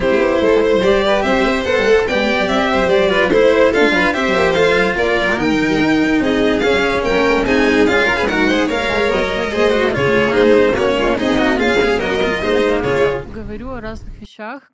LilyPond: <<
  \new Staff \with { instrumentName = "violin" } { \time 4/4 \tempo 4 = 145 c''2 d''4 e''4 | fis''4 g''4 e''4 d''4 | c''4 f''4 e''4 f''4 | d''4 g''2 dis''4 |
f''4 g''4 gis''4 f''4 | fis''4 f''4 dis''2 | cis''4 c''4 cis''4 dis''4 | f''4 dis''2 cis''4 | }
  \new Staff \with { instrumentName = "violin" } { \time 4/4 g'4 a'8 c''4 b'8 c''4~ | c''4 d''4. c''4 b'8 | c''4 a'8 b'8 c''2 | ais'2. gis'4~ |
gis'4 ais'4 gis'4. ais'16 b'16 | ais'8 c''8 cis''2 c''4 | gis'2 fis'8 f'8 dis'4 | gis'4 ais'4 c''4 gis'4 | }
  \new Staff \with { instrumentName = "cello" } { \time 4/4 e'2 g'2 | a'4 g'2~ g'8 f'8 | e'4 f'4 g'4 f'4~ | f'4 dis'2. |
cis'2 dis'4 f'8. gis'16 | fis'8 gis'8 ais'2 gis'8 fis'8 | f'4 dis'4 cis'4 gis'8 fis'8 | f'8 gis'8 fis'8 f'8 dis'4 f'4 | }
  \new Staff \with { instrumentName = "tuba" } { \time 4/4 c'8 b8 a4 g4 c'4 | b8 a8 b4 c'4 g4 | a4 d'4 c'8 ais8 a4 | ais4 dis4 dis'4 c'4 |
cis'4 ais4 c'4 cis'4 | dis'4 ais8 gis8 fis4 gis4 | cis4 gis4 ais4 c'4 | cis'4 fis4 gis4 cis4 | }
>>